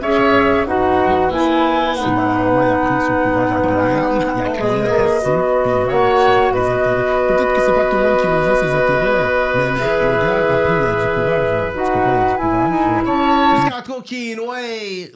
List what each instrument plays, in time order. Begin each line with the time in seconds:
0.00 bassoon C#4, clarinet G#4, oboe C#5, flute E5
0.66 bassoon D#4, clarinet F#4, oboe B4, flute F#5
1.30 bassoon E4, clarinet E4, flute G#5
1.95 bassoon B3, clarinet D#4, flute F#5
4.57 bassoon G#3, clarinet G#4, flute D#5
4.89 bassoon A#3
5.21 bassoon B3, clarinet F#4
5.87 bassoon A#3, oboe C#5, flute F#5
6.51 bassoon B3, oboe B4, flute D#5
9.76 bassoon E3, clarinet G#4, flute E5
11.74 bassoon D#4, clarinet F#4, flute F#5
12.37 bassoon E4, clarinet E4, flute G#5
12.70 bassoon D#4
13.05 bassoon C#4, oboe C#5, flute A5